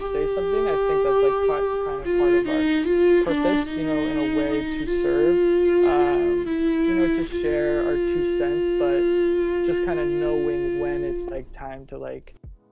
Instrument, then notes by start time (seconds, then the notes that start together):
viola
0.00 G4
2.05 F4
2.45 D#4
2.85 F4
3.27 D4
3.66 D#4
4.86 F4
6.46 E4
7.32 F4